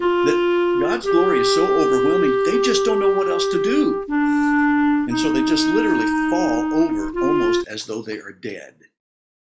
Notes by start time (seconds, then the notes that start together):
0.00 F4
1.03 G4
4.07 D4
5.08 D#4
7.12 F4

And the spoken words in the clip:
that God's glory is so overwhelming, they just don't know what else to do. And so they just literally fall over almost as though they are dead.